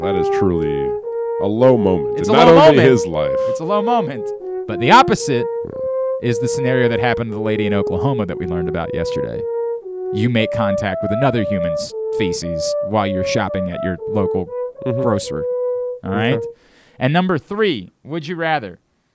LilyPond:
\new Staff \with { instrumentName = "horn" } { \time 4/4 \tempo 4 = 116 g'4 gis'4 ais'4 gis'4~ | gis'4 ais'4 c''4 ais'4 | gis'8 fis'8 f'4 ais'4 c''4 | ais'2 gis'2 |
fis'4 b'4 ais'4 fis'4 | d''4 e''4 d''4 a'4 | d''4 cis''4 d''8 e''8 a'4 | b'8 cis''4 b'4. ais'4 | }